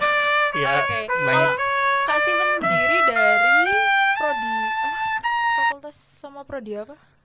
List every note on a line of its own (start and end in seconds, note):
0.00 0.52 D5
0.52 1.04 C#5
1.08 1.57 B4
1.57 2.07 C#5
2.07 2.59 D5
2.62 3.14 E5
3.14 3.65 F5
3.65 4.15 G5
4.15 5.20 A5
5.23 5.72 A#5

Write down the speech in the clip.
ya? Iya, Oke, kalau Kak Steven sendiri dari prodi ah fakultas sama prodi apa?